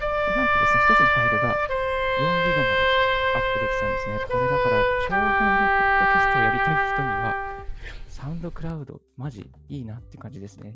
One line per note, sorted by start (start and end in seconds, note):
0.00 1.69 D5
1.69 4.26 C5
4.29 5.10 B4
5.10 7.67 G4